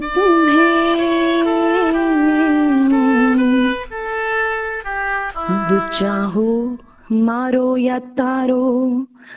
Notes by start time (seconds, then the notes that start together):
0.00 D5
0.97 C#5
1.45 A4
1.93 G4
2.91 A4
3.37 B4
3.90 A4
4.84 G4
5.34 E4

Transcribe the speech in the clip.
तुम्हें। अब चाहो मारो या तारो,